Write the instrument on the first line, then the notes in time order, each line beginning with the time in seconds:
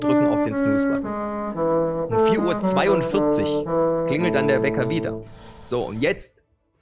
bassoon
0.00 D4
0.49 C#4
1.03 G#3
1.54 E3
2.10 A3
2.35 G#3
2.61 F#3
2.84 E3
3.10 D3
3.65 E3
4.16 A2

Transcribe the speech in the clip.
drücken auf den Snooze-Button. Um 4.42 Uhr klingelt dann der Wecker wieder. So, und jetzt